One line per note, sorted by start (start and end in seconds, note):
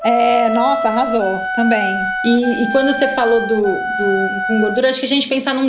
0.00 1.19 E5
1.19 2.39 F#5
2.41 3.61 G5
3.62 4.81 F#5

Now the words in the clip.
É, nossa, arrasou, também. E, e quando você falou do, do com gordura, acho que a gente pensar num